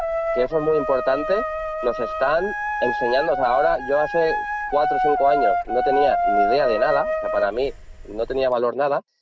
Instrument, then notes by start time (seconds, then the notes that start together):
flute
0.00 E5
0.49 D#5
2.35 G#5
3.29 F#5
3.77 G#5
4.70 F#5
5.16 F5
5.67 F#5
6.10 F5
6.57 D#5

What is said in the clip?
que eso es muy importante, nos están enseñando, o sea, ahora yo hace cuatro o cinco años no tenía ni idea de nada, o sea, para mí no tenía valor nada,